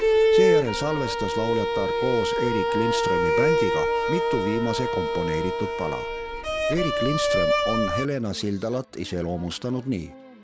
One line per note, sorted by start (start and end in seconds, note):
0.00 0.65 A4
0.65 6.43 A#4
6.43 6.75 D#5
6.76 8.05 D5